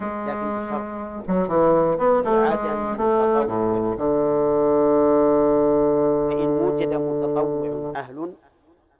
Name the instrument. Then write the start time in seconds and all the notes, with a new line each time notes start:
bassoon
0.00 G#3
1.27 F#3
1.48 E3
1.98 B3
2.24 A3
2.48 G#3
2.97 A3
3.46 A2
3.97 D3